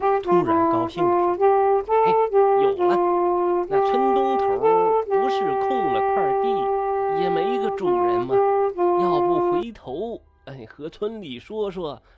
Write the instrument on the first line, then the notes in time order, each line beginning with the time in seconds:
saxophone
0.00 G4
0.23 F4
0.44 E4
0.93 F4
1.37 G4
1.87 A4
2.29 G4
2.74 F4
3.67 G4
4.58 A4
5.05 G4
7.79 F4
8.25 G4
8.72 F4